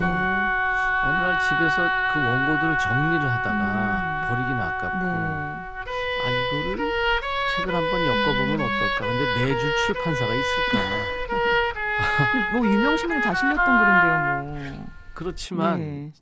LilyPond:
\new Staff \with { instrumentName = "oboe" } { \time 4/4 \tempo 4 = 133 fis'1~ | fis'1~ | fis'1~ | fis'4 b'2 ais'4 |
cis''4 b'2 cis''4 | b'4 ais'4 b'2~ | b'4 ais'4 gis'2 | ais'4 gis'8 fis'8 f'2 | }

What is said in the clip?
네. 어느 날 집에서 그 원고들을 정리를 하다가 음. 버리긴 아깝고, 네. 아, 이거를 책을 한번 엮어보면 음. 어떨까. 근데 내줄 출판사가 있을까. 근데 뭐 유명 신문에 다 실렸던 글인데요, 뭐. 그렇지만, 네.